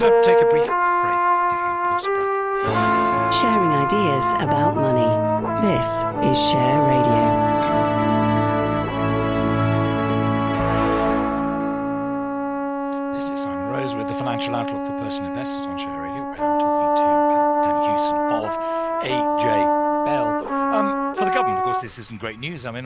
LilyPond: \new Staff \with { instrumentName = "trombone" } { \time 4/4 \tempo 4 = 88 ais4 f'2 g'4 | f'2~ f'8 d'8 dis'4 | e'4 d'2.~ | d'4 cis'2.~ |
cis'1~ | cis'1 | d'2. e'4 | d'2 cis'4 fis'4 | }